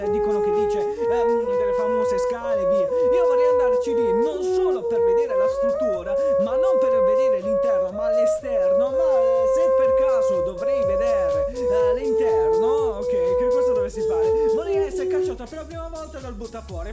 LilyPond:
\new Staff \with { instrumentName = "horn" } { \time 4/4 \tempo 4 = 125 gis'2 ais'4 b'4~ | b'4 cis''4 b'2 | ais'4 fis'4 ais'4 c''8 cis''8 | dis''8 cis''4 c''2 cis''8~ |
cis''8 dis''4 cis''4 c''4.~ | c''2 cis''2 | b'4 a'2 b'4~ | b'4 a'4. g'8 fis'4 | }